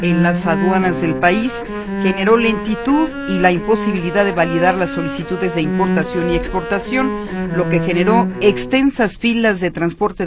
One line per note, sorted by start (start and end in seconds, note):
0.00 0.41 F3
0.41 0.81 G3
0.81 1.22 C3
1.25 1.45 C4
1.45 1.65 A#3
1.66 1.86 G#3
1.86 2.27 G3
2.30 2.67 G#3
2.67 2.88 A#3
2.90 3.11 C4
3.11 3.52 C#4
3.57 3.97 G#3
3.97 4.37 A#3
4.37 4.78 C4
4.79 5.21 C#4
5.21 5.62 A#3
5.62 6.02 F#3
6.02 6.44 B3
6.47 6.84 A#3
6.84 7.26 G#3
7.31 7.48 F#3
7.48 7.90 E3
7.90 8.31 F#3
8.32 8.73 B2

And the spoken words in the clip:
en las aduanas del país generó lentitud y la imposibilidad de validar las solicitudes de importación y exportación, lo que generó extensas filas de transporte